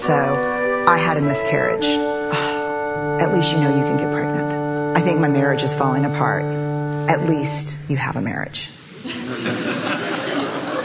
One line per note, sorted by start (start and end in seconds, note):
0.00 1.20 B3
0.00 0.60 F#4
0.00 1.18 B4
0.00 1.19 D5
0.62 1.20 G4
1.20 1.77 C#4
1.20 1.77 E4
1.20 7.67 A4
1.20 1.79 E5
1.77 2.94 D4
1.77 7.65 D4
1.77 7.67 F#5
2.94 7.65 D3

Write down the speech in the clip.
So I had a miscarriage. Oh, at least you know you can get pregnant. I think my marriage is falling apart. At least you have a marriage.